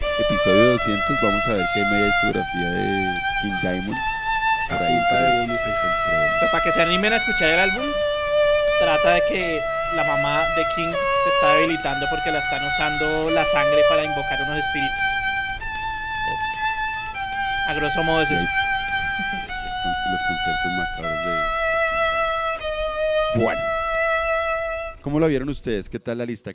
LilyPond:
\new Staff \with { instrumentName = "violin" } { \time 4/4 \tempo 4 = 77 d''4 e''4 f''4 g''4~ | g''4 a''4 f''4 e''4~ | e''4 fis''4 d''2 | e''2 cis''4 fis''4~ |
fis''4 d''4 g''2 | a''2 g''2~ | g''4 fis''2 e''4~ | e''4 dis''4 e''2 | }